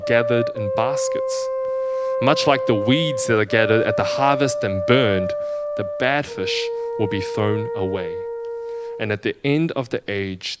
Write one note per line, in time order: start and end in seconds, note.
0.00 0.54 D5
0.54 3.45 C5
3.48 6.24 D5
6.26 9.18 A#4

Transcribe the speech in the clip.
gathered in baskets. Much like the weeds that are gathered at the harvest and burned, the bad fish will be thrown away. And at the end of the age,